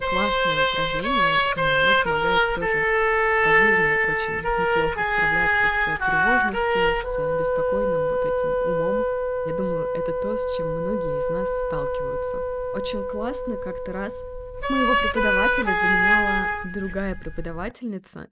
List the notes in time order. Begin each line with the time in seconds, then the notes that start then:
0.00 C5
1.03 C#5
1.57 C5
2.05 A#4
2.61 A4
4.43 A#4
4.96 G#4
5.99 F#4
6.53 A#4
7.04 B4
14.62 C#5
15.14 B4
15.65 G#4